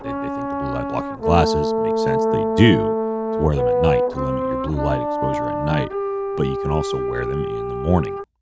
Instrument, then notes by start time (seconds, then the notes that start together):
trombone
0.00 C#4
1.18 A3
3.52 B3
4.13 C4
4.72 D4
5.89 G4